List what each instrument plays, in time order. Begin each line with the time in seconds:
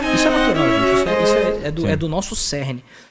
0.00 cello C4, viola D#4, violin D#5 G#5
0.30 violin F#5
0.54 cello C#4, viola E4, violin C#5 E5
0.80 viola F#4
1.05 cello G#3, viola G#4, violin C5 D#5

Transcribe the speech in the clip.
Isso é natural, gente. Isso é, isso é, é do, é do nosso cerne.